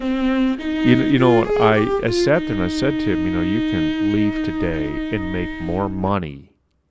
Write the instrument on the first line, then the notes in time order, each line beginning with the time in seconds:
viola
0.00 C4
0.58 D#4
1.18 F4
1.44 G#4
1.75 G4
2.05 F4
2.33 D#4